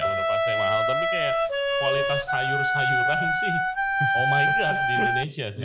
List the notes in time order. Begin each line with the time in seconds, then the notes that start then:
0.00 E5
1.49 C#5
2.27 F#5
3.74 G5